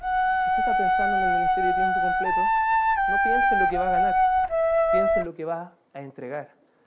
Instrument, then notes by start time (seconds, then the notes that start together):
flute
0.00 F#5
2.24 A5
2.96 G5
3.72 F#5
4.49 E5